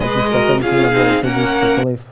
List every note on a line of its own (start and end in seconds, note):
0.00 0.59 G#3
0.00 0.29 G#4
0.00 0.29 B4
0.00 0.60 D#5
0.29 0.62 F#4
0.29 0.60 A#4
0.61 0.92 C#4
0.61 0.91 F4
0.61 1.23 G#4
0.61 1.23 F5
0.91 1.23 C4
0.91 1.22 D#4
1.22 1.84 A#3
1.22 1.84 C#4
1.22 1.84 A#4
1.22 1.84 F#5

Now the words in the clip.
ať už letenku nebo autobus, cokoliv.